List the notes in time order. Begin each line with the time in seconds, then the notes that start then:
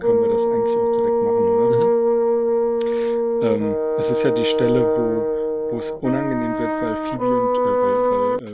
0.00 A#3
3.58 D#3
6.03 D#4
7.18 B3